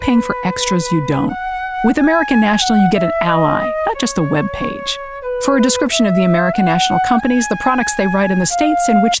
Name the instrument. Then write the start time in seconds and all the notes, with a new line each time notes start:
flute
0.00 B4
1.28 F#5
1.96 G#5
2.60 F#5
2.93 E5
3.25 D#5
3.94 C#5
5.22 B4
5.90 E5
6.53 F#5
7.18 G#5
8.49 F5